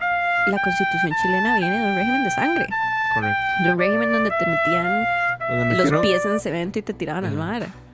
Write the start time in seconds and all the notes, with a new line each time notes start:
0.00 F5
0.55 G5
1.10 A5
1.60 G5
2.70 A5
3.21 G5
3.78 D5
4.29 E5
4.83 F5
5.39 E5
5.90 D5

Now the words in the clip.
la constitución chilena viene de un régimen de sangre, Correcto. de un régimen donde te metían Donde los metieron, pies en cemento y te tiraban al Ajá. mar.